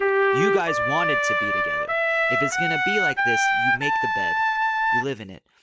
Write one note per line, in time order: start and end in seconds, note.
0.00 0.63 G4
0.66 1.87 D5
1.87 2.50 E5
2.51 3.14 F#5
3.16 3.79 G5
3.80 5.04 A5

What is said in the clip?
you guys wanted to be together. If it's going to be like this, you make the bed. You live in it.